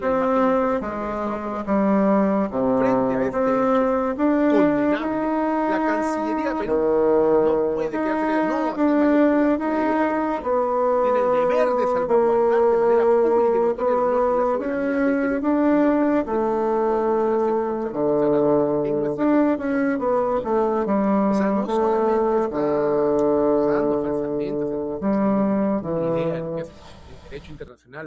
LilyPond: \new Staff \with { instrumentName = "bassoon" } { \time 4/4 \tempo 4 = 72 c'4 gis4 g4 c4 | c'4 d'4 dis'2 | dis4. dis'4 d'4 dis'8~ | dis'8 b2 ais4.~ |
ais8 b4 cis'4 d'4 a8~ | a4. d4. d'8 cis'8 | b8 a8 g4 a4 d4~ | d2 g4 e4 | }